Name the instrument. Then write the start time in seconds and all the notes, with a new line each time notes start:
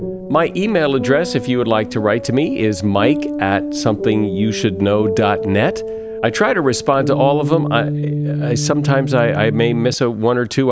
tuba
0.00 F#3
0.97 B3
1.95 C#4
2.96 D4
3.98 G3
4.98 A3
6.96 D3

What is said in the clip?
My email address, if you would like to write to me, is mike at somethingyoushouldknow.net. I try to respond to all of them. I, I sometimes I, I, may miss a one or two.